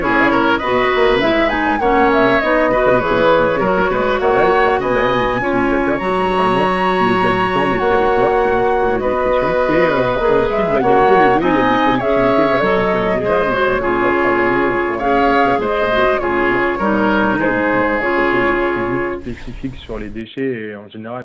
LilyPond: <<
  \new Staff \with { instrumentName = "flute" } { \time 4/4 \tempo 4 = 100 cis''4 dis''4 e''8 gis''8 fis''8 e''8 | dis''4 cis''2 fis''4 | gis''2 ais''2~ | ais''4 fis''2 dis''4~ |
dis''4. e''8 fis''4 gis''4 | e''4 dis''4. cis''4.~ | cis''4 f''4 dis''4 cis''4~ | cis''4 c''4 cis''2 | }
  \new Staff \with { instrumentName = "oboe" } { \time 4/4 gis'8 ais'8 b'2 cis''4~ | cis''8 b'4. ais'8 b'8 cis''4 | dis''4 cis''2.~ | cis''2. b'4~ |
b'2 cis''4 dis''4 | cis''2 c''4 gis'4~ | gis'4 cis''4 c''4 gis'4 | ais'4 gis'2. | }
  \new Staff \with { instrumentName = "clarinet" } { \time 4/4 e'4 fis'4 e'8 dis'8 cis'4 | dis'8 fis'8 gis'4 fis'2~ | fis'4 f'4 fis'2~ | fis'1~ |
fis'4 gis'4 fis'4 dis'4 | gis'4 a'4 gis'8 fis'8 f'4~ | f'4 gis'4. fis'8 f'4 | dis'2 f'2 | }
  \new Staff \with { instrumentName = "bassoon" } { \time 4/4 cis'4 b8 ais8 gis4 ais4 | b4 e4 fis8 gis8 ais4 | b4 cis'4 fis2~ | fis4 ais2 b4~ |
b4 ais8 gis8 ais4 c'4 | cis'4 fis4 gis4 cis4~ | cis4 cis'4 gis4 cis4 | g4 gis4 cis2 | }
>>